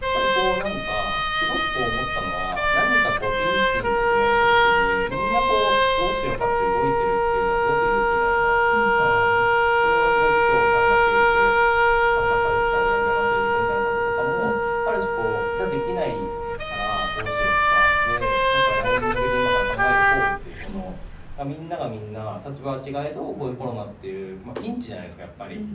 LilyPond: \new Staff \with { instrumentName = "oboe" } { \time 4/4 \tempo 4 = 94 c''4 dis''2. | d''4 c''4 ais'2 | c''2 ais'2~ | ais'1~ |
ais'1~ | ais'1~ | ais'2 dis''4 d''4~ | d''8 c''4 b'16 a'16 b'4 g'4 | }